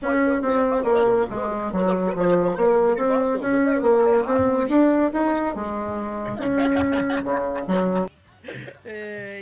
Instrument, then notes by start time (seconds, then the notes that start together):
bassoon
0.02 C#4
0.42 C4
0.84 A#3
1.30 G#3
1.72 F#3
2.15 F3
2.56 A#3
2.97 C4
3.40 C#4
3.82 A#3
4.26 C4
4.68 D4
5.12 D#4
5.55 G#3
6.38 C#4
7.23 C#3
7.67 F#3